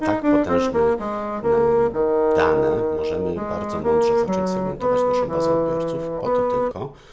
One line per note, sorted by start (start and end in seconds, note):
0.00 0.22 D#4
0.22 0.46 D4
0.48 0.72 C4
0.72 0.96 A#3
0.99 1.42 G#3
1.42 1.90 A#3
1.93 3.35 D#3
3.35 3.82 G#3
3.82 4.26 A#3
4.26 4.74 F#3
4.79 5.27 B3
5.27 6.23 E3
6.23 6.71 B3